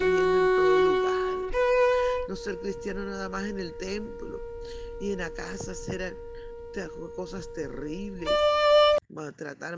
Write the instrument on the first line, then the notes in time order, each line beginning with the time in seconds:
violin
0.00 F#4
1.52 B4
2.27 A#4
8.25 D5